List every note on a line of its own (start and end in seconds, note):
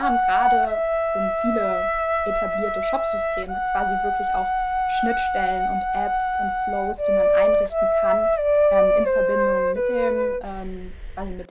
0.00 0.66 F#5
0.66 3.45 E5
3.47 6.95 F#5
6.97 7.67 D5
7.69 8.37 E5
8.37 9.05 D5
9.05 9.74 C5
9.74 10.44 B4